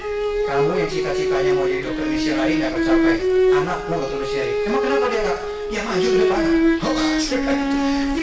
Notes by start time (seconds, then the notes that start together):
0.00 G#4
0.91 F#4
1.83 D#4
2.74 E4
3.19 F#4
3.65 G#4
5.90 F#4
6.35 E4
6.81 D#4
7.28 C#4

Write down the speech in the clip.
kamu yang cita-citanya mau jadi dokter misionari nggak tercapai anakmu dokter misionari emang kenapa dia kak ya maju ke depan. Oh gitu. Dia